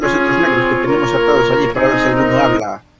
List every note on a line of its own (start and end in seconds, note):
0.01 0.43 C#4
0.01 1.74 F4
0.01 0.87 G#4
0.01 1.76 C#5
0.43 0.86 C4
0.86 1.73 A#3
0.86 1.74 A#4
1.74 2.60 C4
1.74 2.60 D#4
1.74 2.15 G#4
1.74 2.60 D#5
2.15 2.59 A#4